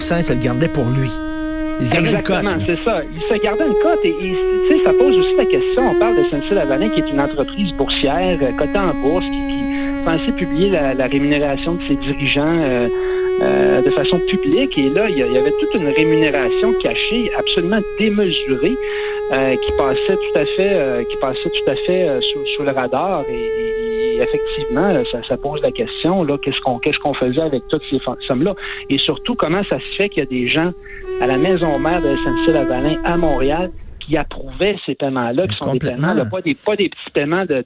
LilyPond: \new Staff \with { instrumentName = "viola" } { \time 4/4 \tempo 4 = 57 dis'2. gis'4 | fis'4. f'8 dis'4 cis'4~ | cis'1 | fis'2 gis'4 a'8 fis'8 |
gis'1~ | gis'2 a'2 | g'1~ | g'4. fis'8 e'2 | }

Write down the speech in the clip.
il se le gardait pour lui. Exactement, c'est ça. Il se gardait une cote et, sais, ça pose aussi la question. On parle de SNC-Lavalin qui est une entreprise boursière euh, cotée en bourse qui, qui censée publier la, rémunération de ses dirigeants euh, euh, de façon publique. Et là, il y, avait toute une rémunération cachée, absolument démesurée, qui passait tout à fait, qui passait tout à fait sous, le radar. Et, effectivement, ça, pose la question là, qu'est-ce qu'on qu'est-ce qu'on faisait avec toutes ces sommes-là? Et surtout, comment ça se fait qu'il y a des gens à la maison mère de SNC-Lavalin à Montréal qui approuvait ces paiements-là, qui sont des paiements, pas, des, pas des petits paiements de,